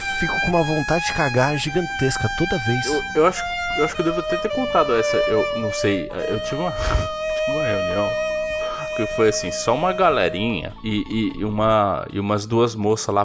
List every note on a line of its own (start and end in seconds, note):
0.00 0.52 G5
0.52 1.65 G#5
1.66 3.34 G5
3.34 3.91 F5
3.94 4.49 D#5
4.49 6.17 D5
6.17 10.70 D#5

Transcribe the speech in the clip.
fico com uma vontade de cagar gigantesca toda vez. Eu, eu acho, eu acho que eu devo até ter contado essa. Eu não sei. Eu tive uma, tive uma reunião que foi assim, só uma galerinha e, e- e uma e umas duas moças lá